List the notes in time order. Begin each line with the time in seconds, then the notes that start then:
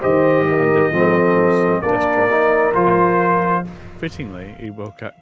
0.00 D#3 G4 C5 D#5
0.48 A#4
0.91 F3 C4 A4
1.81 A#3 D4 A#4 D5
2.30 D#4
2.73 F3 F4 C5